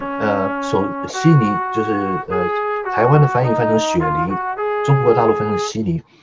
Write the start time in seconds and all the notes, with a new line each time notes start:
0.00 C#4
1.13 F#4
2.30 G#4
2.84 F#4
3.43 D#4
3.99 F4
4.29 F#4
4.57 G#4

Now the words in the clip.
呃首悉尼就是呃台湾的翻译翻成雪梨，中国大陆翻成悉尼。